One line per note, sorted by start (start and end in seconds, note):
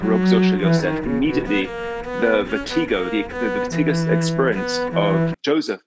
0.01 0.63 F#3
0.63 0.83 E3
0.83 1.03 D#3
1.05 1.25 C#3
1.26 1.46 B2
1.46 1.65 B3
1.65 2.04 A#3
2.04 2.45 B3
2.47 2.68 C#4
2.68 2.89 B3
2.89 3.30 A#3
3.31 3.70 B3
3.70 4.52 E3
4.54 4.91 B3
4.91 5.32 E3